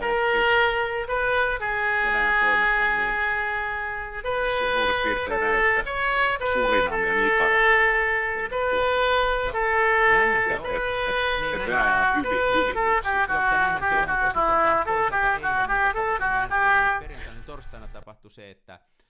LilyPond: \new Staff \with { instrumentName = "oboe" } { \time 4/4 \tempo 4 = 113 ais'2 b'4 gis'4~ | gis'1 | b'2 a'4 cis''4 | b'4 a'2. |
b'2 a'2 | b'2 fis'4 b'4 | a'8 g'8 fis'4 g'8 fis'8 e'4 | a'8 g'8 fis'8 g'8 a'8 fis'8 g'4 | }